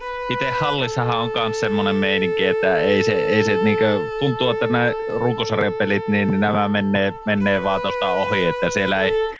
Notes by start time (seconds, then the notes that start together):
0.00 B4
0.79 A4
7.40 B4
8.94 A4